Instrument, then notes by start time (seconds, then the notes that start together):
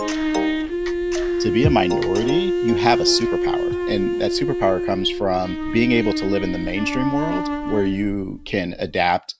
viola
0.00 D#4
0.69 F4
5.41 D#4
6.74 D4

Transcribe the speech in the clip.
to be a minority, you have a superpower. And that superpower comes from being able to live in the mainstream world where you can adapt,